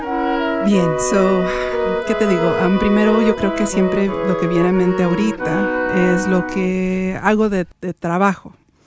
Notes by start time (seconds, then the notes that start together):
0.00 C#4 A#4 F#5
0.07 E4
0.37 E5
0.69 B3 F#4 B4 D#5
1.69 A#3
2.01 G#3 G#4 E5
2.36 A#3
2.68 B3 F#4 D#5
3.03 A#3
3.36 G#3 E4 E5
3.69 F#3 F#4 D#5
4.04 E3 G#4 C#5
4.71 F#3 F#4 A#4
5.02 E4
5.36 B2 D#4 F#4 B4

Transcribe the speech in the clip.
Bien, so, ¿qué te digo? Um, primero, yo creo que siempre lo que viene a mente ahorita es lo que hago de, de trabajo